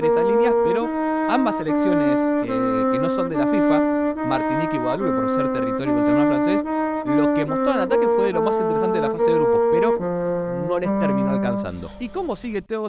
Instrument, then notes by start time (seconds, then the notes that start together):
bassoon
0.00 A#3
0.80 D#4
1.67 D4
2.47 C4
3.33 D4
4.15 D#4
4.98 C4
5.83 D4
6.64 D#4
7.05 D4
7.47 C4
7.88 A#3
8.31 A3
9.17 A#3
9.98 F3
10.83 G3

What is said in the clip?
en esas líneas, pero ambas selecciones eh, que no son de la FIFA, Martinique y Guadalupe, por ser territorio del ultramar francés, lo que mostró en ataque fue de lo más interesante de la fase de grupos, pero no les terminó alcanzando. ¿Y cómo sigue todo